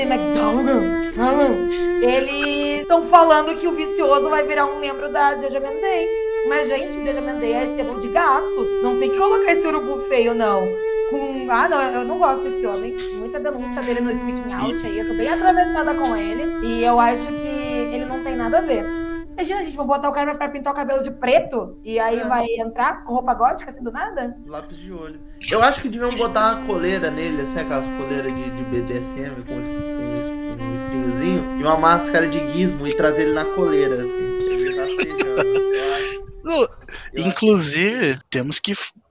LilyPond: \new Staff \with { instrumentName = "viola" } { \time 4/4 \tempo 4 = 53 d'8 e'8 f'4 g'2~ | g'4 a'4 d'4 g'4~ | g'4 a'4 fis'2 | b4 e'2 d'4 |
e'4 d'2.~ | d'2. c'4~ | c'2 d'4 c'4 | d'4 a'8 g'8 fis'4 g'4 | }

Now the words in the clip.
McDonald. Eles estão falando que o vicioso vai virar um membro da Judgment Day. Mas, gente, Judgment Day é estebão de gatos. Não tem que colocar esse urubu feio, não. Com... Ah, não, eu não gosto desse homem. Muita denúncia dele no Speaking Out aí. Eu sou bem atravessada com ele. E eu acho que ele não tem nada a ver. Imagina, gente, vou botar o cara pra pintar o cabelo de preto e aí É. vai entrar com roupa gótica, assim, do nada? Lápis de olho. Eu acho que deviam botar uma coleira nele, assim, aquelas coleiras de, de BDSM com um, um espinhozinho e uma máscara de gizmo e trazer ele na coleira, assim. Ele rastejando. Eu acho. eu inclusive, temos que f-